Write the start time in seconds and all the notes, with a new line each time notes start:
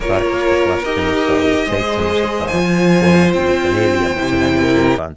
0.00 A#3 F4 A#4 C#5
0.84 D#4 G4 D#5
1.66 G#3 G#4 C5
2.47 F3 F4 G#5
3.32 C4 G5
4.16 C3 E4
4.61 A#4